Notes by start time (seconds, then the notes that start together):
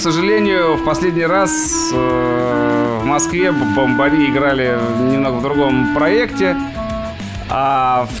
0.00 E4
1.25 D#4
1.69 E4
2.47 D4
2.97 E4
3.35 D4
4.61 A3
5.47 D4
6.28 C#4
6.72 A3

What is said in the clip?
сожалению, в последний раз э, в Москве бомбари играли немного в другом проекте. А в